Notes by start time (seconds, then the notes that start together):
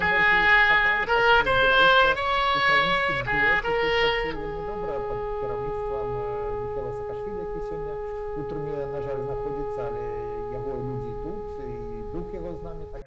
0.00 G#4
1.06 A#4
1.45 C5
2.15 C#5
3.26 G#4
3.63 A#4
4.34 G#4